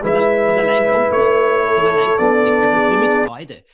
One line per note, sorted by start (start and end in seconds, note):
0.00 1.09 G#3
0.00 2.18 E4
0.00 1.64 B4
0.00 1.12 E5
1.10 2.18 A3
1.10 2.18 C#5
1.64 2.73 A4
2.18 3.27 B3
2.18 3.27 D4
2.18 3.27 D5
2.73 3.28 G#4